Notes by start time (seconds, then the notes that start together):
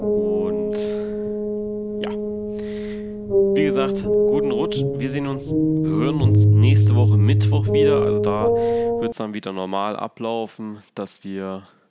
0.00 G#3
3.29 G3
4.03 G#3
4.75 C#3
5.46 D#3
6.21 G#2
7.66 G#3
8.40 A#3